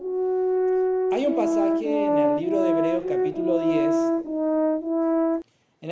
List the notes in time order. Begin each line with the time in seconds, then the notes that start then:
0.00 F#4
1.23 E4
1.82 D4
2.42 E4
3.02 F#4
3.34 E4
4.24 D#4
4.81 E4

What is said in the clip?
Hay un pasaje en el libro de Hebreos capítulo 10. En